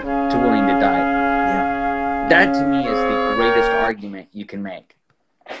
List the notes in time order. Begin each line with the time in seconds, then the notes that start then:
0.00 C#3 C#4 G#4 F5
2.31 C#4
2.82 C4 G#4 C#5
3.36 A#3 A#4 G5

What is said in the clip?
to willing to die. Yeah. That to me is the greatest argument you can make.